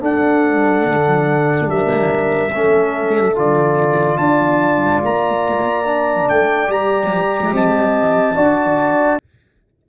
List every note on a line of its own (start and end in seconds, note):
0.00 2.50 D4
0.00 0.84 D4
0.00 1.68 A4
0.00 1.69 F#5
0.84 1.68 D3
1.69 2.52 G3
1.69 2.52 A#4
1.69 3.36 E5
2.54 3.37 A3
2.54 3.35 C#4
2.54 4.20 A4
3.35 4.18 D3
3.35 5.85 F4
3.35 4.17 D5
4.17 5.01 D4
4.17 7.53 D5
4.17 5.00 A5
5.03 6.28 A#3
5.03 6.29 A#5
5.85 6.67 D4
6.29 6.68 A3
6.29 6.71 G5
6.67 7.51 G3
6.67 8.34 G4
6.67 7.54 A#5
7.52 8.35 C4
7.52 8.36 D#5
7.52 9.19 A5
8.35 9.19 D4
8.35 9.19 F#4
8.35 9.19 D5